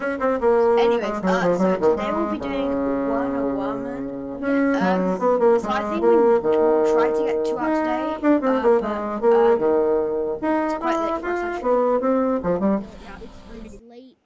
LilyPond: \new Staff \with { instrumentName = "bassoon" } { \time 4/4 \tempo 4 = 150 cis'8 c'8 ais4. gis8 fis8 f8 | fis8 dis8 gis4 cis2~ | cis2. cis'4 | fis4 b8 ais8 gis4 ais4 |
dis2. dis'4~ | dis'8 d'8 c'8 ais8 gis4 ais4 | dis2 dis'4 e'4 | f'4 b4 c'4 f8 g8 | }